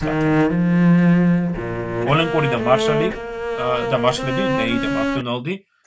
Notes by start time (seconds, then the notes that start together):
0.01 D#3
0.50 F3
1.56 A#2
2.09 A#3
2.58 A3
3.14 A#3
4.17 C4
4.68 C#4